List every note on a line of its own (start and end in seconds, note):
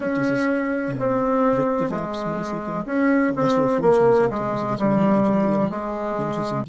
0.00 0.94 C#4
0.99 1.90 C4
1.90 2.85 G#3
2.85 3.33 C#4
3.35 3.81 C4
3.81 4.29 A#3
4.30 4.77 G#3
4.78 5.69 G3
5.69 6.64 G#3